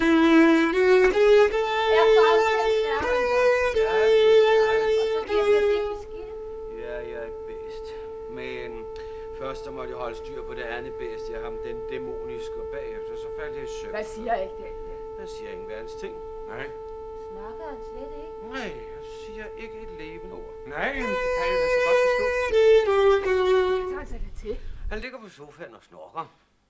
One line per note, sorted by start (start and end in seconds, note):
0.00 0.73 E4
0.73 1.10 F#4
1.13 1.50 G#4
1.51 3.01 A4
3.02 3.74 B4
3.74 5.24 A4
5.27 6.00 G#4
6.00 21.00 A4
21.00 22.50 B4
22.50 22.86 A4
22.86 23.23 G4
23.24 23.99 F#4